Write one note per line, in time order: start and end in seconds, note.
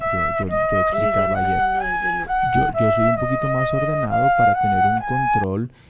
0.00 0.45 E5
0.49 0.92 D#5
0.92 1.34 E5
1.34 1.80 F#5
1.80 2.25 G#5
2.26 2.72 F#5
2.73 3.16 E5
3.16 4.07 D#5
4.09 4.53 F5
4.53 4.99 F#5
5.00 5.44 G#5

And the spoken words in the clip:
Yo, yo, yo explicaba ayer. empezando desde el... Yo, yo soy un poquito más ordenado para tener un control